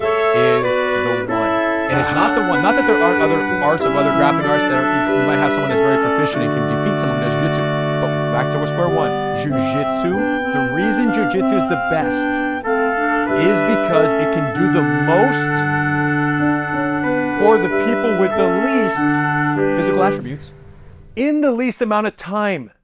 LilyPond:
<<
  \new Staff \with { instrumentName = "clarinet" } { \time 4/4 \tempo 4 = 95 e''4 d''4 e''4 fis''4~ | fis''2 e''4 d''8 e''8~ | e''4. d''2~ d''8~ | d''2. e''4 |
g''4. f''8 e''8 f''8 g''4 | f''4 e''2 fis''4~ | fis''1 | e''2 fis''4 b'4 | }
  \new Staff \with { instrumentName = "trumpet" } { \time 4/4 cis''4 b'4 a'2 | b'2 e'4 a'4 | b'4 a'4 fis'2~ | fis'2 g'2~ |
g'1 | a'4 b'4 a'2~ | a'2. b'4~ | b'4 a'2 g'4 | }
  \new Staff \with { instrumentName = "clarinet" } { \time 4/4 a'4 fis'4 e'4 d'4~ | d'2 cis'4 d'4~ | d'4 cis'4 a2~ | a2 b4 c'4 |
d'8 c'8 d'4 c'4 d'4 | c'8 d'4. cis'4 d'4~ | d'1~ | d'4 cis'4 d'2 | }
  \new Staff \with { instrumentName = "tuba" } { \time 4/4 a4 b4 cis'4 d'8 cis'8 | b8 a8 g8 fis8 g8 e8 fis4 | g4 a4 d2~ | d2 g4 c'4 |
b2 c'4 b4 | a4 g4 a4 d4~ | d2 d'8 cis'8 b8 a8 | g4 a4 d4 g4 | }
>>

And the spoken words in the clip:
is the one. And it's not the one. Not that there aren't other arts of other grappling arts that are easy. You might have someone that's very proficient and can defeat someone who does jujitsu. But back to square one. Jujitsu. The reason jujitsu is the best is because it can do the most mm. for the people with the least physical attributes in the least amount of time.